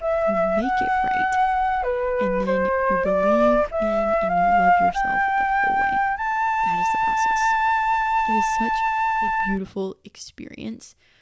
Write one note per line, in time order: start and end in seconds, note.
0.00 0.61 E5
0.61 1.82 F#5
1.82 2.44 B4
2.45 3.04 C5
3.04 3.66 D5
3.71 4.29 E5
4.29 4.91 F5
4.93 6.17 G5
6.17 9.57 A5